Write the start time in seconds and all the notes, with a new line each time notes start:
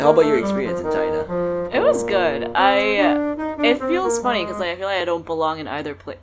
0.02 A#3
0.20 A3
0.40 G3
0.64 F3
0.82 D#3
1.28 F3
1.70 A#2
2.55 C4
2.96 D4
3.37 D#4
3.57 D4
3.79 C4
4.03 A#3
4.22 G#3